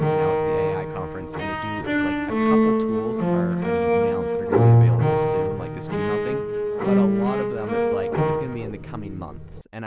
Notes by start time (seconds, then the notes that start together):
0.00 D#3
1.39 D#4
1.86 D4
2.29 A3
3.20 F3
3.63 A#3
4.55 A#2
5.00 D#3
5.90 G#3
6.82 G3
7.25 G#3
7.67 A#3
8.16 D#3